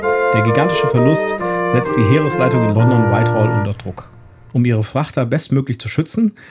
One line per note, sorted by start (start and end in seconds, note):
0.00 0.46 A3
0.00 0.94 F4
0.00 0.46 C5
0.00 0.46 F5
0.46 0.69 A#3
0.46 1.15 A#4
0.46 0.92 D5
0.71 0.94 A3
0.94 1.38 G3
0.94 1.39 D#4
0.94 1.39 D#5
1.15 1.38 A4
1.38 1.84 F3
1.38 1.85 F4
1.38 2.31 A#4
1.38 1.84 D5
1.84 2.30 D#3
1.84 2.30 G4
1.84 2.76 C5
2.30 2.74 F3
2.30 2.52 F4
2.30 2.76 A4
2.52 2.75 D#4
2.74 3.65 A#2
2.74 3.69 D4
2.74 3.67 F4
2.74 3.70 A#4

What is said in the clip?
Der gigantische Verlust setzt die Heeresleitung in London Whitehall unter Druck. Um ihre Frachter bestmöglich zu schützen,